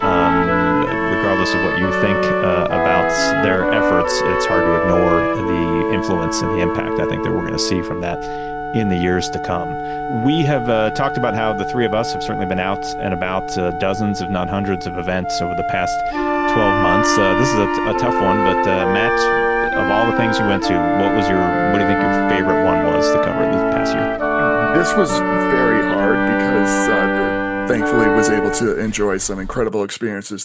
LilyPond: <<
  \new Staff \with { instrumentName = "flute" } { \time 4/4 \tempo 4 = 67 a'8 b'8 cis''4 d''4 e''4 | d''8 cis''8 d''4 cis''2~ | cis''4 fis''2.~ | fis''1~ |
fis''4 f''4 a''4 ais''4 | a''4 g''2 f''4~ | f''4 e''8 d''8 e''4 d''4~ | d''4 b'2 a'4 | }
  \new Staff \with { instrumentName = "oboe" } { \time 4/4 e'4 a'2 gis'4 | fis'8 a'4 gis'8 a'2~ | a'1~ | a'1~ |
a'2 d''2 | a'4 d''4 c''8 ais'8 a'4~ | a'2~ a'8 g'8 fis'4 | a'4 g'2 fis'4 | }
  \new Staff \with { instrumentName = "clarinet" } { \time 4/4 cis'8 d'8 e'4 fis'4 b8 cis'8 | d'8 fis'8 e'2.~ | e'4 d'2.~ | d'1~ |
d'2 f'2~ | f'2 e'2 | d'2 cis'4 a4 | d'1 | }
  \new Staff \with { instrumentName = "bassoon" } { \time 4/4 a,4 a8 gis8 fis4 e8. a16 | b4 e4 a2~ | a4 d2.~ | d1~ |
d2 d'2 | c'4 ais4 c'4 d'4 | f8 g8 a4 a,4 d4 | fis4 g4 g,4 d4 | }
>>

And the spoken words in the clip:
Um, regardless of what you think uh, about their efforts, it's hard to ignore the influence and the impact I think that we're going to see from that in the years to come. We have uh, talked about how the three of us have certainly been out and about uh, dozens, if not hundreds, of events over the past 12 months. Uh, this is a, t- a tough one, but uh, Matt, of all the things you went to, what was your, what do you think your favorite one was to cover this past year? This was very hard because uh, the, thankfully was able to enjoy some incredible experiences